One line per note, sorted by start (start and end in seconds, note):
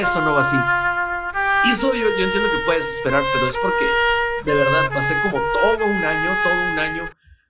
0.01 1.33 F4
1.33 1.77 G4
1.77 3.07 A#4
3.07 3.52 C5
3.53 4.42 A#4
4.46 4.90 C5
4.90 5.34 G#4
5.34 5.77 A#4
5.77 7.11 G#4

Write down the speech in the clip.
eso no va así. Y eso yo, yo entiendo que puedes esperar, pero es porque de verdad pasé como todo un año, todo un año